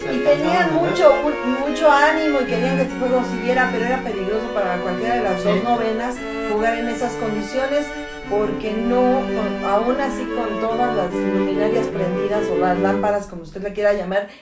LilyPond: <<
  \new Staff \with { instrumentName = "violin" } { \time 4/4 \tempo 4 = 146 cis''2 f''4 cis''4 | dis''4 f''4 gis''4 fis''4~ | fis''2 d''2~ | d''2. e''4 |
fis''1~ | fis''4 d''2.~ | d''4 cis''4 d''4 b'4 | a'4 g'4 a'4 b'4 | }
  \new Staff \with { instrumentName = "violin" } { \time 4/4 gis'4 ais'4 c''4 ais'4 | gis'2. ais'4~ | ais'2 fis'2~ | fis'2. a'4~ |
a'1~ | a'4 g'2. | e'2 fis'4 d'4~ | d'8 c'8 b4 e'8 d'4. | }
  \new Staff \with { instrumentName = "viola" } { \time 4/4 f'1 | dis'4 cis'2.~ | cis'2 b2~ | b2. cis'4 |
d'1 | c'4 b2.~ | b4 a2 g4 | fis4 g4. fis8 g4 | }
  \new Staff \with { instrumentName = "cello" } { \time 4/4 cis'4 ais4 a4 ais4 | c'4 cis'4 f4 fis4~ | fis2 b2 | b,2 b4 a4 |
d'4 d4 d'2 | d4 g2. | gis4 a4 d4 g4 | d4 e8 d8 c8 d8 g,4 | }
>>